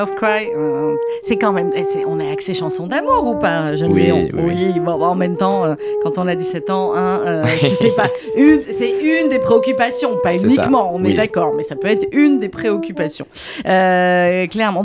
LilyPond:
\new Staff \with { instrumentName = "horn" } { \time 4/4 \tempo 4 = 146 g'8 a'8 ais'2 g'4~ | g'2 fis'4 d'4~ | d'4 g'4. f'4. | g'8 gis'8 ais'4 gis'4 fis'4 |
gis'2 b'2 | a'4 g'4 c''2 | b'4. a'16 g'16 a'8 fis'8 g'8 a'8~ | a'8 g'4 fis'4 e'4 d'8 | }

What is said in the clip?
Love Cry, euh, c'est quand même. eh, on est axé chanson d'amour ou pas, jeune Oui, Léon oui, oui. bon, bon, en même temps, euh, quand on a 17 ans, hein, euh, c'est pas une, c'est une des préoccupations, pas ça, uniquement, on est oui. d'accord, mais ça peut être une des préoccupations. Euh, clairement.